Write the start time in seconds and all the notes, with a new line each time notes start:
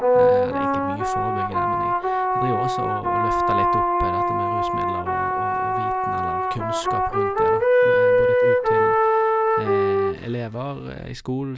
0.00 B3
0.49 C#4
0.99 F#4
1.53 F4
2.02 F#4
3.03 F4
5.05 F#4
6.59 E4
6.85 F#4
7.12 G4
7.35 A4
7.60 B4
8.63 A4
9.64 G4